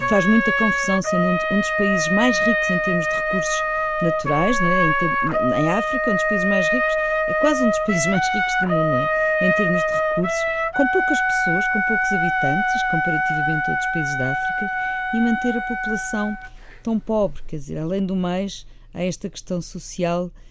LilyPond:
\new Staff \with { instrumentName = "trumpet" } { \time 4/4 \tempo 4 = 116 cis''2 dis''2~ | dis''1~ | dis''16 cis''2 dis''4.~ dis''16~ | dis''2.~ dis''16 e''8 fis''16~ |
fis''8. dis''2. e''16~ | e''8. fis''2.~ fis''16~ | fis''1~ | fis''1 | }